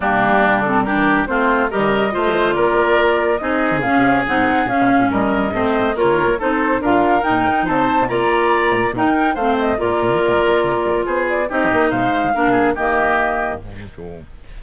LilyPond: <<
  \new Staff \with { instrumentName = "flute" } { \time 4/4 \tempo 4 = 141 g'4. a'8 ais'4 c''4 | dis''2 d''2 | dis''4 f''4 fis''4 f''4 | dis''2 cis''4 c''4 |
f''4 g''4 a''4 ais''4~ | ais''4 g''4 f''8 dis''8 d''4~ | d''2 c''8 d''8 dis''4 | f''2 dis''2 | }
  \new Staff \with { instrumentName = "oboe" } { \time 4/4 d'2 g'4 f'4 | ais'4 c''4 ais'2 | gis'1 | ais'4 c''4 ais'4 a'4 |
ais'2 c''4 d''4~ | d''4 ais'4 c''4 ais'4~ | ais'2 gis'4 g'4 | c''4 ais'8 gis'8 g'2 | }
  \new Staff \with { instrumentName = "clarinet" } { \time 4/4 ais4. c'8 d'4 c'4 | g'4 f'2. | dis'4 cis'4 dis'4 cis'4~ | cis'4 c'4 f'4 dis'4 |
f'4 dis'2 f'4~ | f'4 dis'4 c'4 f'4~ | f'2. dis'4~ | dis'4 d'4 ais2 | }
  \new Staff \with { instrumentName = "bassoon" } { \time 4/4 g2. a4 | g4 a4 ais2 | c'4 cis'4 c'4 cis'4 | g4 a4 ais4 c'4 |
d'4 dis'4 c'4 ais4~ | ais4 dis'4 a4 ais4~ | ais2 b4 c'8 ais8 | gis4 ais4 dis2 | }
>>